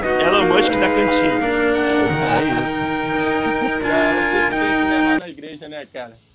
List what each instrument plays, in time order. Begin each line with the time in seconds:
0.00 double bass B3, cello D#4, violin F#4, trumpet D#5
0.37 double bass A#3, trumpet F5
0.70 double bass G#3, violin B4
1.39 double bass A#3, cello D4, violin A#4
1.74 trumpet F#5
2.08 double bass D#3, cello D#4
2.43 trumpet G5
3.12 double bass D#4
3.80 double bass D4, cello F4, trumpet G#5
4.49 double bass D#4, cello D#4, trumpet G5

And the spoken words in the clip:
Elon Musk da cantina. É isso. Cara, sempre tem esse menor na igreja, né, cara?